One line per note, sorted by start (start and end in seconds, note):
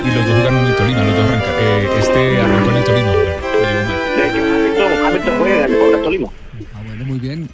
0.00 0.68 C4
0.00 0.24 D#4
0.00 0.26 C5
0.00 0.47 G#5
0.24 0.47 F4
0.24 0.50 D5
0.47 0.91 G4
0.47 1.39 D#5
0.47 0.91 G5
0.70 0.93 A#3
0.91 1.38 A3
0.91 1.36 C4
0.91 1.81 F5
1.37 1.82 B3
1.37 4.08 G4
1.37 1.83 D5
1.82 2.27 C4
1.82 2.27 C5
1.82 2.30 D#5
2.27 2.71 G3
2.27 3.40 B4
2.27 3.41 D5
2.71 3.39 G4
3.40 3.63 E4
3.40 3.85 C5
3.40 4.74 G5
3.63 3.85 F4
3.85 4.07 E4
3.85 4.32 B4
4.07 4.29 D4
4.07 4.31 F4
4.31 4.76 C#4
4.31 4.75 E4
4.31 5.22 A4
4.74 5.20 D4
4.74 5.21 D4
4.74 5.18 F5
5.18 5.66 G#3
5.18 5.66 B3
5.18 5.66 B4
5.18 5.40 E5
5.44 5.67 D5
5.66 6.11 A3
5.66 6.11 E4
5.66 6.11 A4
5.66 6.13 C5